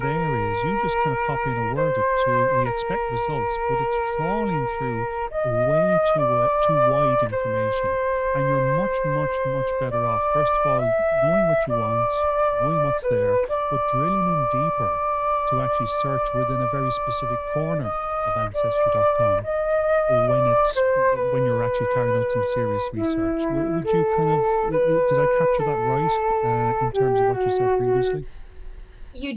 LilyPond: \new Staff \with { instrumentName = "flute" } { \time 4/4 \tempo 4 = 68 ais'2 c''4 ais'4~ | ais'2 dis''4 d''4~ | d''16 c''2. d''8.~ | d''16 e''4 d''4. b'8 d''8.~ |
d''1~ | d''16 dis''8. d''4 dis''4 d''8 c''8 | b'2 e'4 a'4 | b'4 a'4. g'8 fis'4 | }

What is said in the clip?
there is you just kind of pop in a word or two. We expect results, but it's trawling through way too uh, too wide information, and you're much much much better off. First of all, knowing what you want, knowing what's there, but drilling in deeper to actually search within a very specific corner of ancestry.com when it's when you're actually carrying out some serious research would you kind of did i capture that right uh, in terms of what you said previously you